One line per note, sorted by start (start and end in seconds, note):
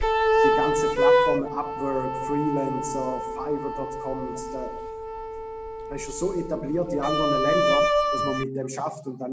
0.01 0.95 A4
0.95 1.43 B4
1.43 7.02 A4
7.02 8.44 D5